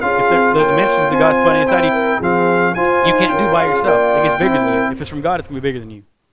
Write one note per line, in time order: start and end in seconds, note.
0.00 0.29 C#4
0.00 1.65 F4
0.00 0.57 G#4
0.00 0.55 F5
0.29 0.56 C4
0.57 1.10 A#3
0.57 1.11 C#5
0.57 1.12 G5
1.10 2.19 C4
1.10 1.92 C5
1.10 1.66 G#5
1.66 2.21 E4
1.66 2.21 G5
1.92 2.18 A#4
2.18 2.75 F3
2.18 2.75 C4
2.18 2.72 G#4
2.18 2.74 F5
2.74 3.03 F4
2.74 4.40 F4
2.74 3.30 C5
2.74 3.28 G#5
3.04 3.28 D#4
3.28 3.83 C#4
3.28 3.59 A#4
3.28 3.55 G5
3.57 3.85 G#4
3.57 3.84 F5
3.84 4.39 A#3
3.84 4.40 D5
3.84 4.95 G5
4.40 4.95 C4
4.40 4.95 E4
4.40 4.63 C5
4.63 4.90 A#4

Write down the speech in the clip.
if the, the ministries that God's putting inside you, you can't do by yourself. It gets bigger than you. If it's from God, it's going to be bigger than you.